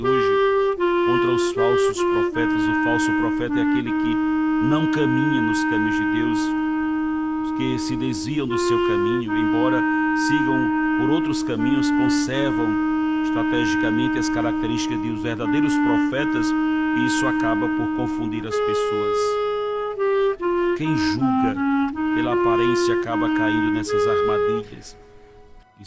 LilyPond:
\new Staff \with { instrumentName = "clarinet" } { \time 4/4 \tempo 4 = 78 g'4 f'4 g'8 f'8 dis'4~ | dis'8 d'8 dis'2.~ | dis'2. f'4 | dis'2. d'4 |
dis'1 | d'4 dis'2. | gis'2 g'8 f'8 dis'8 c'8 | cis'8 dis'8 f'4 dis'4 gis'4 | }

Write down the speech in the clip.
hoje, contra os falsos profetas. O falso profeta é aquele que não caminha nos caminhos de Deus, os que se desviam do seu caminho, embora sigam por outros caminhos, conservam estrategicamente as características de os verdadeiros profetas e isso acaba por confundir as pessoas. Quem julga pela aparência acaba caindo nessas armadilhas e